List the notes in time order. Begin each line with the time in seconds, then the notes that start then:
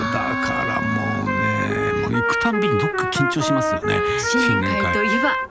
0.00 C#5
1.26 C5
1.69 G#4
2.12 A#4
2.52 G#4
2.93 F#4
3.15 F4
3.39 D#4
3.82 G#4
4.23 A#4
4.62 C5